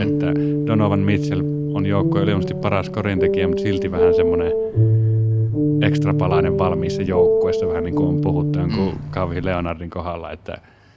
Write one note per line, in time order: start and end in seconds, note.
0.00 1.96 D3
1.96 2.35 E3
2.35 3.14 F#3
3.14 3.93 G3
3.94 4.73 A3
4.75 5.52 A2
5.52 6.29 D3
6.29 7.08 G3
7.12 7.89 A3
7.89 8.68 D3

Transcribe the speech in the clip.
Että Donovan Mitchell on joukkueen ilmeisesti paras korintekijä, mutta silti vähän semmoinen ekstrapalainen valmiissa joukkueessa, vähän niin kuin on puhuttu jonkun mm. Kavhi Leonardin kohdalla, että